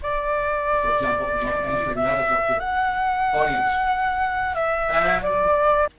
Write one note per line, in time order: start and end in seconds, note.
0.02 1.95 D5
1.95 2.59 E5
2.59 4.54 F#5
4.54 5.20 E5
5.22 5.87 D5